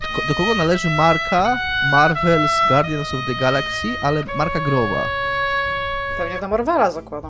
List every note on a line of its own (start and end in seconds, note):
0.00 0.70 D#5
0.70 1.41 E5
1.44 2.14 F#5
2.14 2.82 E5
2.82 4.25 D#5
4.27 6.41 C#5